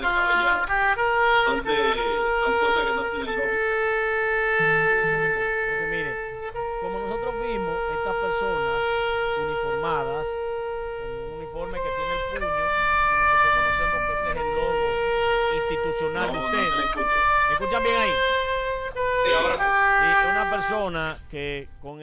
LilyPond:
\new Staff \with { instrumentName = "oboe" } { \time 4/4 \tempo 4 = 92 f'4 g'8 ais'4 a'8 ais'4~ | ais'4 a'2.~ | a'2 ais'2~ | ais'1~ |
ais'2 c''4 d''4~ | d''2 ais'2~ | ais'4 dis''4 d''4 c''4~ | c''4 b'4 g'2 | }